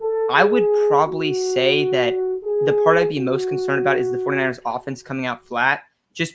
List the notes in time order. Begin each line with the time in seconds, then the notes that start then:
0.00 A4
0.33 G#4
1.06 F#4
2.42 G#4
3.16 F#4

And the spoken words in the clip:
I would probably say that the part I'd be most concerned about is the 49ers offense coming out flat, just